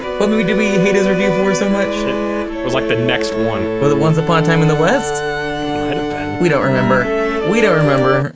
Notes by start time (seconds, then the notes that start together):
0.00 B3 F#4 B4 D5
1.67 G#3 E4
2.46 A3 A4 C#5
3.31 A2
4.13 D3 D4 F#5
6.59 G3 A#4 E5
7.01 A3 C#4 A4
7.40 A#3 D4 D5
7.82 G4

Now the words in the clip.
What movie did we hate his review for so much? It was like the next one. Was it Once Upon a Time in the West? It might have been. We don't remember. We don't remember.